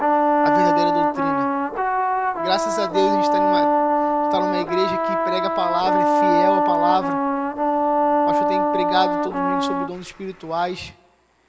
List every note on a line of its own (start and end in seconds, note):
0.00 1.14 D4
1.14 1.72 C#4
1.77 2.35 F#4
2.35 2.91 E4
2.91 4.66 D4
4.67 5.84 E4
5.85 6.99 D4
6.99 7.55 C#4
7.55 9.30 D4
9.32 9.91 C#4